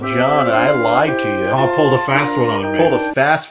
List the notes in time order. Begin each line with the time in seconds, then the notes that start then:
0.00 C4 G4 C5 E5
0.51 D4 F4 F5
0.77 B4
1.01 E4 G4 C5 G5
1.56 F4 A5
2.08 D4 A#4 A#5
2.61 D#4 G5
2.89 D4